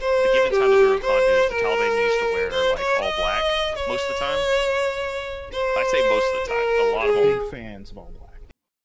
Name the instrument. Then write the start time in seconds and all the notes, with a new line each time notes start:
violin
0.00 C5
0.50 G4
1.02 C5
1.49 A#4
2.51 C5
2.76 C#5
3.02 D#5
3.75 C#5
5.52 C5
6.47 A#4
7.00 G#4